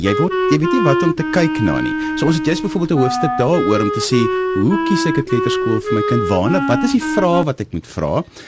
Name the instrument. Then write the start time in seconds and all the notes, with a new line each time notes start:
clarinet
0.03 G#4
0.28 F#4
0.60 F4
1.15 D#4
2.92 B3
3.50 G#4
4.08 F#4
4.66 E4
5.25 F#4
5.82 G#4
6.41 C#4
6.97 D#4
7.28 C#4